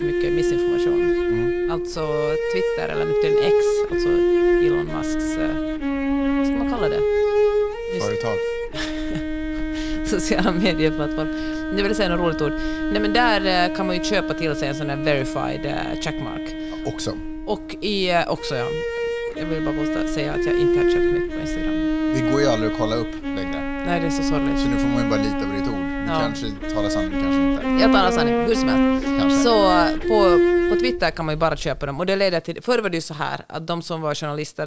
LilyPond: \new Staff \with { instrumentName = "viola" } { \time 4/4 \tempo 4 = 62 f'2 ais'4 gis'4 | f'4 dis'4 cis'4 gis'4 | ais'4 dis'2.~ | dis'1~ |
dis'2. ais'4 | dis'4 f'4 dis'2 | cis'2.~ cis'8 dis'8 | cis'8 c'8 ais8 c'8 cis'8 dis'8 f'4 | }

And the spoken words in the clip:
mycket missinformation. Alltså Twitter, eller nu för tiden X, alltså Elon Musks, eh, vad ska man kalla det? Företag. sociala medieplattform. Det vill säga något roligt ord. Nej men där eh, kan man ju köpa till sig en sån här verified checkmark. Också. Och i, också ja, jag vill bara påstå, säga att jag inte har köpt mitt på Instagram. Det går ju aldrig att kolla upp längre. Nej, det är så sorgligt. Så nu får man ju bara lita på ditt ord. Du Ja. kanske talar sanning, kanske inte. Jag talar sanning, hur som helst. Kanske. Så på, på Twitter kan man ju bara köpa dem. Och det leder till, förr var det ju så här att de som var journalister